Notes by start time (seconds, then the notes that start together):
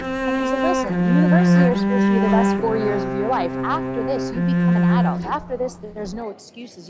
0.00 C4
0.88 F3
1.72 G3
2.58 C3
4.35 F3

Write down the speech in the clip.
And i said listen university are supposed to be the best four years of your life. After this you become an adult. After this there's no excuses.